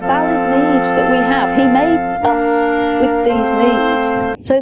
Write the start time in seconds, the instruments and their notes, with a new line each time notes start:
0.00 bassoon F3, clarinet C4, oboe A4, flute F5
2.20 bassoon A#3, clarinet D4, oboe A#4
3.27 bassoon A3, clarinet C4, oboe C5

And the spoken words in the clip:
valid needs that we have. He made us with these needs so